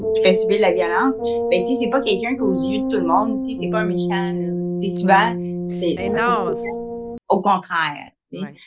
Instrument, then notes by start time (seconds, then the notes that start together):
tuba
0.00 A3
1.18 A#3
2.37 C4
3.57 F3
5.98 A#3